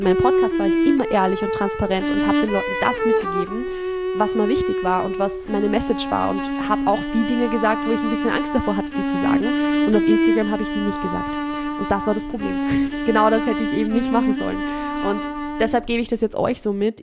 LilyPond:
\new Staff \with { instrumentName = "viola" } { \time 4/4 \tempo 4 = 121 fis'4 e'4 a'2 | d'4 b'4 a'8 g'8 fis'4~ | fis'2. cis'4~ | cis'2 d'2~ |
d'2 cis'4 d'4 | e'4 d'2.~ | d'4 cis'4 d'2 | c'4 d'2. | }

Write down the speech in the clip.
In meinem Podcast war ich immer ehrlich und transparent und habe den Leuten das mitgegeben, was mir wichtig war und was meine Message war und habe auch die Dinge gesagt, wo ich ein bisschen Angst davor hatte, die zu sagen. Und auf Instagram habe ich die nicht gesagt. Und das war das Problem. genau das hätte ich eben nicht machen sollen. Und deshalb gebe ich das jetzt euch so mit.